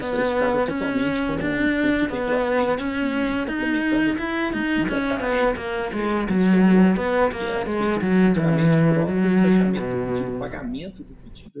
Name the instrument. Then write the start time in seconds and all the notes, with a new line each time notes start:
cello
0.00 B3
0.68 C#4
1.41 D4
2.09 B3
2.78 C#4
3.47 D#4
4.18 E4
4.53 D#4
4.88 C#4
5.20 B3
5.56 A#3
5.92 G#3
6.29 F#3
6.96 B3
7.32 A#3
7.66 G#3
8.01 F#3
8.37 E3
9.06 F#3
9.78 B2